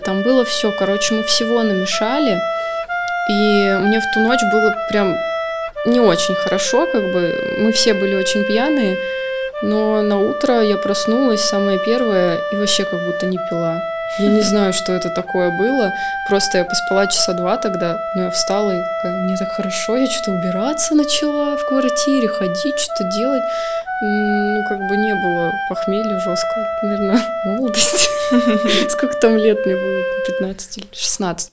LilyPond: \new Staff \with { instrumentName = "clarinet" } { \time 4/4 \tempo 4 = 63 d''2 e''4 f''4 | g''8 f''8 e''4 d''4 c''4~ | c''2 d''2~ | d''2 e''2 |
g''4. f''8 e''2~ | e''2 d''2 | e''4 fis''4 g''4 e''4~ | e''4 d''2 c''4 | }